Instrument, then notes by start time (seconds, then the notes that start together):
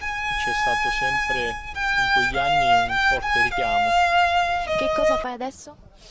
violin
0.00 G#5
1.74 G5
2.34 F5
2.88 G5
3.22 G#5
3.51 F5
4.66 D#5